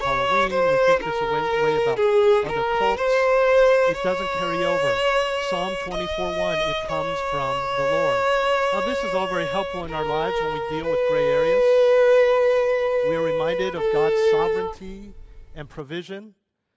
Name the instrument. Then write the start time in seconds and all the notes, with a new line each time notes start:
violin
0.00 C#5
0.50 C5
1.01 A#4
1.96 G#4
2.48 A#4
2.96 C5
3.93 C#5
5.91 D#5
6.88 C#5
9.88 A#4
10.82 B4
13.75 A4